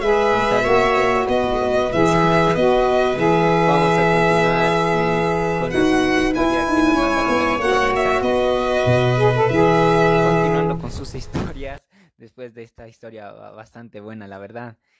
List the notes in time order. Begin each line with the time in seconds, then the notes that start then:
0.00 G#3 G#4 B4 E5
0.63 A#3 F#4 C#5
1.25 B3 B4 D#5
1.92 E3 G#4 E5
2.55 B3 F#4 D#5
3.16 E3 G#4 E5
5.69 D#4 F#4 F#5
6.31 E4 G#5
6.67 D#4
6.93 C#4 C#5
7.28 B3
7.58 A#3 F#4 F#5
7.95 E5
8.21 B3 B4 D#5
8.85 B2
9.16 G#4
9.35 A4
9.48 E3 G#4 E5